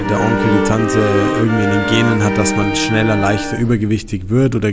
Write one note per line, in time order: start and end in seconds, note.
0.00 0.72 G3
0.00 0.74 D4
0.00 0.37 A#4
0.00 0.76 A#4
0.38 0.74 A4
0.75 1.46 C4
0.75 1.45 D#4
0.75 1.46 G4
0.75 1.47 D#5
1.45 1.82 A#3
1.45 2.17 D4
1.45 3.63 A#4
1.45 2.18 F5
1.83 2.19 G#3
2.18 2.55 G3
2.18 2.89 D#4
2.18 3.63 G5
2.56 3.64 D#3
2.89 3.61 D4